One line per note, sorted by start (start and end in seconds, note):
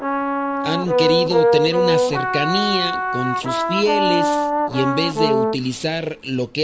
0.00 0.86 C#4
0.87 1.30 B3
1.31 1.69 A#3
1.69 2.12 B3
2.14 3.43 F#4
3.44 3.86 E4
3.86 4.71 D4
4.72 5.14 C#4
5.14 5.57 A3